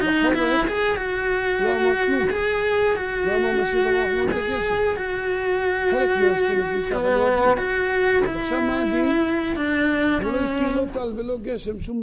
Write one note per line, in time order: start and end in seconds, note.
0.00 0.33 D#4
0.34 0.67 E4
0.67 0.96 G#4
0.96 2.28 F#4
2.30 2.96 G#4
2.96 4.27 F#4
4.31 4.96 G#4
4.96 6.92 F#4
6.92 7.57 B3
7.57 8.23 F#4
8.26 9.56 E4
9.56 10.22 D4
10.22 10.88 C#4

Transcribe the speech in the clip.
בחורף הוא לא אמר כלום. לא אמר משיב הרוח מוריד הגשם. חלק מהאשכנזים ככה נוהגים. אז עכשיו מה הדין? אם הוא לא הזכיר לא טל ולא גשם, שום